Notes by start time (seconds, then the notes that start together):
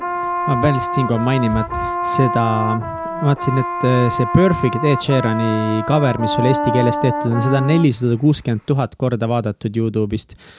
0.00 F4
1.14 E4
1.69 F4
2.80 E4
3.37 F4
5.08 E4
6.18 D4
7.32 C#4